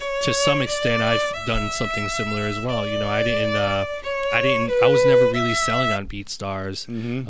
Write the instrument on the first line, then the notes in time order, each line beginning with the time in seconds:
violin
0.00 C#5
0.66 D5
1.33 E5
2.68 D5
4.03 C#5
4.68 B4
5.33 E5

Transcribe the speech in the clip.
to some extent I've done something similar as well. You know, I didn't. Uh, I didn't. I was never really selling on BeatStars, Mm-hmm.